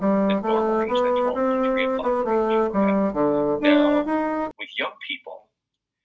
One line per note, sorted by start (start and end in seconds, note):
0.00 0.42 G3
0.42 0.87 A3
0.87 1.32 B3
1.34 2.02 C4
2.02 2.24 B3
2.24 2.69 A3
2.73 3.13 G3
3.13 3.58 D3
3.61 4.05 D4
4.05 4.50 D#4